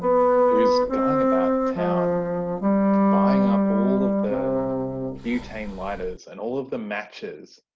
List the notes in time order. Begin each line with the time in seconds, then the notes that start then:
0.00 B3
0.88 C4
1.75 F3
2.60 G3
4.27 C3